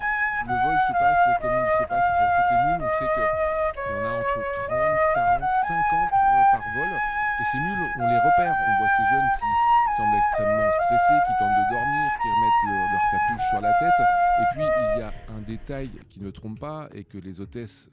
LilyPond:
\new Staff \with { instrumentName = "flute" } { \time 4/4 \tempo 4 = 128 gis''4 fis''4 f''4 dis''4 | f''2 dis''2 | cis''2 dis''4 f''8 fis''8 | gis''4 g''4 gis''2~ |
gis''4 f''4 g''2 | ais''4 gis''4 dis''4 f''4 | fis''4 gis''4 ais''4 gis''4~ | gis''8 fis''8 f''2 dis''4 | }